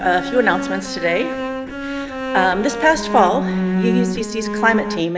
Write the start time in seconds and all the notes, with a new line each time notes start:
0.00 C#4
0.83 C4
1.70 C#4
2.08 C4
2.52 A#3
2.95 G#3
3.31 F#3
4.17 G#3